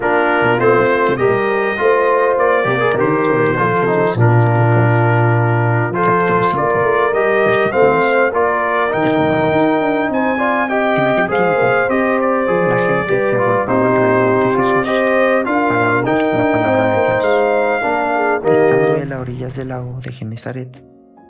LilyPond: <<
  \new Staff \with { instrumentName = "trumpet" } { \time 4/4 \tempo 4 = 101 ais'4 c''4 dis''2 | d''4 c''2 ais'4~ | ais'2 c''4 d''4 | dis''4 f''4 d''4 g''4~ |
g''4 gis''4 g''4 f''4 | dis''8 d''2~ d''8 c''4~ | c''8 d''8 dis''4 f''4 g''4~ | g''4 f''2 dis''4 | }
  \new Staff \with { instrumentName = "horn" } { \time 4/4 f'2 ais'4 c''4~ | c''8 ais'4. a'4 f'4~ | f'2 a'4 ais'4~ | ais'4 c''4 ais'2~ |
ais'4 c''8 d''8 dis''4 c''4~ | c''2 b'4 g'4~ | g'4 c''4 ais'2 | c''2 ais'8 gis'8 g'4 | }
  \new Staff \with { instrumentName = "trombone" } { \time 4/4 d'4 c'4 g'4 f'4~ | f'8 g'16 gis'16 g'4 f'8 dis'8 d'4~ | d'2 f'2 | g'4 c'4 f'4 dis'4~ |
dis'4. f'8 g'4 gis'4 | g'4 gis'4 g'8 f'8 dis'4~ | dis'8 f'8 g'4 f'4 dis'4~ | dis'2 d'4 ais4 | }
  \new Staff \with { instrumentName = "tuba" } { \time 4/4 ais4 a4 g4 a4 | ais4 dis4 f4 ais,4~ | ais,2 f4 ais8 a8 | g4 a4 ais4 dis4 |
dis'8 d'8 c'2 gis8 ais8 | c'4 f4 g4 c'4~ | c'2 d'4 dis'8 d'8 | c'8 ais8 gis4 ais4 dis4 | }
>>